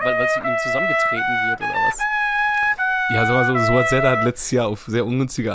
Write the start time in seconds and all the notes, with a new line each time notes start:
0.00 D#5
0.43 E5
1.16 F#5
1.60 G#5
1.74 A5
1.98 G#5
2.77 F#5
3.53 E5